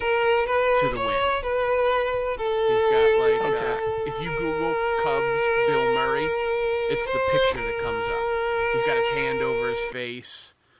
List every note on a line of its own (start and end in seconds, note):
0.00 0.46 A#4
0.46 0.93 B4
0.96 1.42 C#5
1.42 2.37 B4
2.37 4.24 A4
4.24 7.06 A#4
7.06 7.54 C5
7.55 9.91 A#4